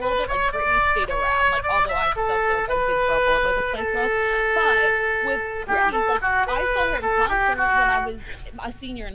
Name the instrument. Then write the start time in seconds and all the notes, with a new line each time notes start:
oboe
0.00 B4
0.27 C#5
0.52 D5
1.09 C#5
1.62 D5
1.87 E5
2.16 A4
2.69 B4
3.76 A4
5.67 G4
5.92 A4
6.21 F#4
6.46 B4
7.01 A4
7.28 G4
7.57 F#4